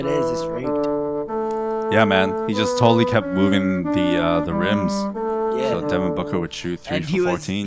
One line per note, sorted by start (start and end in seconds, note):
0.00 0.61 E3
0.61 1.26 D3
1.27 2.52 A3
2.52 3.16 B3
3.18 3.82 C#4
3.82 4.47 D4
4.50 5.13 G3
5.13 5.78 A3
5.78 6.43 D3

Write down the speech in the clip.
it is. It's rigged. Yeah, man, he just totally kept moving the uh the rims, Yeah, so Devin Booker would shoot three and for he was fourteen.